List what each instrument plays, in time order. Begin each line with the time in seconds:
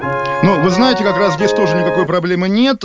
0.00 tuba C#3, trombone F4, horn C#5, trumpet G#5
0.68 tuba F#3, trombone F#4, trumpet A#5
1.06 trombone F4
1.38 tuba G#3, trombone D#4, horn C5, trumpet G#5